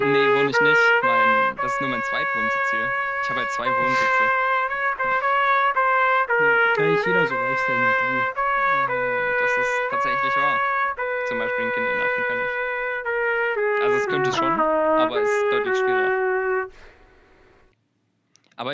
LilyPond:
\new Staff \with { instrumentName = "trumpet" } { \time 4/4 \tempo 4 = 115 gis'4 ais'4 c''4 cis''4~ | cis''2. c''4~ | c''4 cis''8 c''8 cis''4 c''4 | ais'4 gis'8 ais'8 c''2 |
cis''4 b'2 cis''4~ | cis''4 b'2.~ | b'4 ais'4 gis'4 fis'8 e'8 | dis'4 gis'4 fis'2 | }